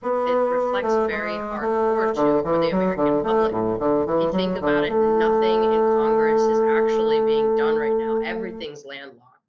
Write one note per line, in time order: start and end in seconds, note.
0.02 0.82 B3
0.82 1.09 A3
1.11 1.60 G#3
1.60 2.14 A3
2.15 2.42 D3
2.43 2.71 E3
2.71 2.96 F#3
2.96 3.23 D3
3.23 3.50 A3
3.50 3.77 A2
3.79 4.06 D3
4.06 4.32 E3
4.32 4.59 F#3
4.60 4.87 D3
4.87 8.65 A3